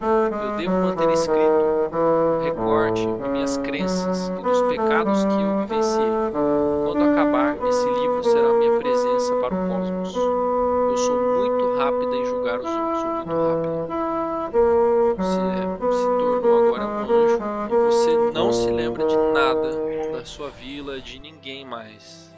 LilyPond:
\new Staff \with { instrumentName = "bassoon" } { \time 4/4 \tempo 4 = 95 a8 gis8 fis8 e8 dis4 e4 | a,4 cis4 fis4 b8 a8 | g4 a4 d4 d'4 | b4 ais4 b4 fis4 |
b1 | e'4 e4 e'4 ais4 | fis4 b4 ais8 gis8 ais8 gis8 | ais4 ais,4 dis2 | }